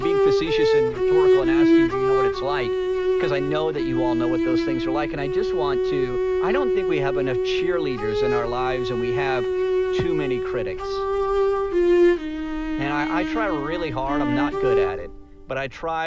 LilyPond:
\new Staff \with { instrumentName = "viola" } { \time 4/4 \tempo 4 = 128 g'4 a'4 fis'4 e'4 | g'4 fis'2. | e'2. fis'4~ | fis'1~ |
fis'4 gis'4 fis'2~ | fis'2. g'4~ | g'4 f'4 dis'2~ | dis'2 d'4 g'4 | }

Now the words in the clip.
being facetious and rhetorical and asking, do you know what it's like? because I know that you all know what those things are like. And I just want to, I don't think we have enough cheerleaders in our lives and we have too many critics. And I, I try really hard. I'm not good at it, but I try